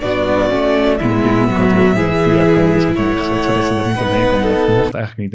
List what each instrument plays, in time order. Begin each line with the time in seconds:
0.00 cello B3, viola D4, violin F#4 D5
0.49 cello A3, viola C#4
0.97 cello G#3, viola B3, violin E4 E5
1.48 cello F#3, violin F#4
1.95 cello E3, viola E4, violin G#4
2.95 cello A3, violin C#5 F#5
3.94 cello B3, viola D#4, violin B4
4.42 violin A4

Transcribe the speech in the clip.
Dus we hebben in de bidboek hadden we uh, QR-codes ook neergezet, zodat ze er niet omheen konden. Want het mocht eigenlijk niet.